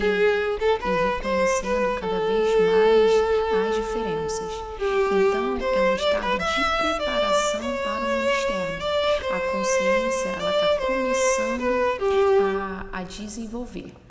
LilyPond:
\new Staff \with { instrumentName = "violin" } { \time 4/4 \tempo 4 = 150 gis'4. a'8 b'4 c''4 | b'4 a'2.~ | a'1 | g'2 c''4 d''8 b'8 |
e''4. d''4. cis''4~ | cis''2 d''4 c''4~ | c''2 d''4 c''4~ | c''4 b'4 g'2 | }